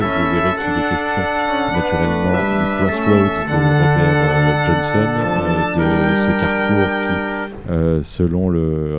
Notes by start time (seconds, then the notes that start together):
0.00 C#4 E4 A4 E5
0.57 D4 F#5
1.47 C#4
1.73 B3 B4
2.03 A3
2.33 G3 E5
2.87 A3 C#4 A4
3.47 D3 D4 F#5
5.20 F3 A5
5.78 G3 A#4 G5